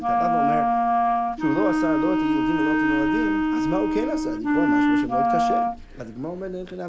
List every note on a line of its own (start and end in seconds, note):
0.00 1.35 A#3
1.38 4.41 D#4
4.41 5.07 D4
5.07 5.74 A#3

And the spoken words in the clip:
אתה בא ואומר שהוא לא עשה לא את הילודים ולא את הנולדים, אז מה הוא כן עשה? לכאורה משהו שמאוד קשה. אז הגמרא אומרת לנכנע